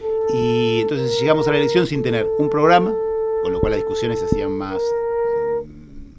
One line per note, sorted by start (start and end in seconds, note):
0.00 0.94 A4
0.94 1.88 A#4
1.92 4.70 A4
4.70 5.63 A#4